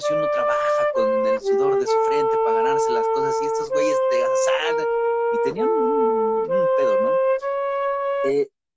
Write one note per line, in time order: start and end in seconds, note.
0.00 0.92 D5
0.92 1.38 C5
1.40 1.83 G4
1.83 3.68 A4
3.69 4.60 C5
4.60 5.52 A#4
5.55 6.47 A4
6.47 7.39 C5
7.39 8.31 C#5